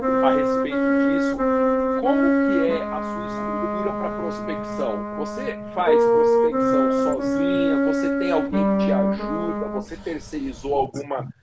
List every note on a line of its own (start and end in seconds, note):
0.00 0.67 C4
0.69 1.36 C#4
1.37 2.03 C4
2.03 2.67 C#4
2.67 5.84 G#3
5.85 6.50 A#3
6.50 7.16 C4
7.16 8.50 C#4
8.51 9.17 G3
9.17 9.83 G#3